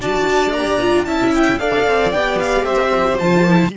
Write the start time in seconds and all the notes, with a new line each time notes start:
0.00 D4 F#4 D5 A5
0.52 G4 A#5
0.80 F4
1.05 C#4 E4 E5 A5
1.34 G5
1.59 D4 A4 D5 F5
1.87 C4
2.11 B3 G4 G5
2.38 F5
2.64 C4 C5 E5
3.18 F3 F4 A5
3.47 E4